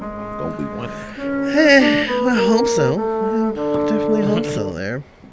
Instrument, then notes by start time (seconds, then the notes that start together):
bassoon
0.00 G#3
1.16 C#4
1.78 D4
2.06 B3
2.35 A#3
2.96 A3
3.54 D3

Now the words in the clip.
I'm gonna be winning. So. I hope so. I definitely hope so. There.